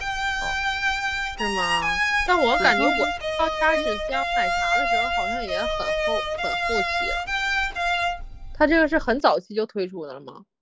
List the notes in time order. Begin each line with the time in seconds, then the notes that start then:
0.00 G5
1.38 A#5
1.82 G#5
2.28 F5
3.20 D#5
4.11 F5
5.47 D#5
6.37 F5
7.26 G5
7.75 F5